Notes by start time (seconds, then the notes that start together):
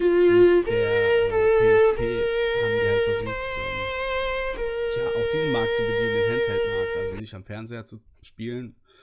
0.00 F4
0.66 A#4
1.30 A4
1.96 A#4
3.25 C5
4.57 A#4